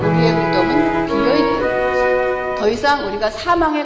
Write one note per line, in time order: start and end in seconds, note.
0.00 0.54 E3
0.00 1.58 E4
0.00 1.07 G#4
0.00 1.08 B4
0.54 0.80 E4
0.80 1.06 D#4
1.06 1.59 C#4
1.06 1.58 A#4
1.06 1.61 C#5
1.58 2.69 B3
1.58 2.65 F#4
1.58 2.65 B4
1.58 2.68 D#5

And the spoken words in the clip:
우리의 무덤은 비어 있다는 것이. 더 이상 우리가 사망에